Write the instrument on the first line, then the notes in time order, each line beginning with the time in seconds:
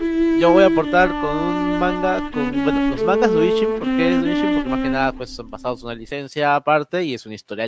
viola
0.00 E4
0.83 D4
2.33 B3
2.53 C#4
2.97 A3
3.82 C4
4.24 D4
4.65 C4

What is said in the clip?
Yo voy a aportar con un manga con, bueno, los mangas de Uishin, ¿por qué es Uishin? Porque más que nada pues son basados en una licencia aparte y es una historia